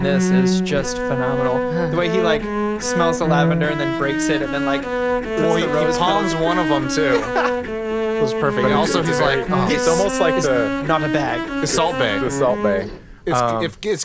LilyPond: \new Staff \with { instrumentName = "cello" } { \time 4/4 \tempo 4 = 149 fis2 b2~ | b4 a4 gis4 b4 | e4 e'4 dis'4 cis'4 | b4 a4 b4 e'4 |
dis'4 cis'4 b4 a4~ | a4 gis4 cis'8 b8 ais8 fis8 | b4 c'4 cis'4 dis'4 | e'8 cis'8 ais8 c'8 cis'8 cis8 gis4 | }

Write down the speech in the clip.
this is just phenomenal. the way he like smells the lavender and then breaks it and then like puts well, he, the he palms petals- one of them too. it was perfect. But and it's- also, it's he's very- like, oh, it's almost like It's the not a bag. it's Salt Bae. the Salt Bae. It's, um, if, it's